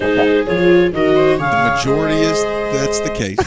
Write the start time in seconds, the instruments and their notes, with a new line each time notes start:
0.00 tuba G#3, viola D#4 G#4, clarinet C5
0.46 tuba F3, viola F4, clarinet C#5
0.92 tuba D#3, viola F#4 A#4, clarinet D#5
1.15 viola C5
1.37 tuba C#3, viola G#4 C#5, clarinet F5
1.84 tuba G#3, viola C5, clarinet D#5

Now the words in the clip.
Okay. The majority is that's the case.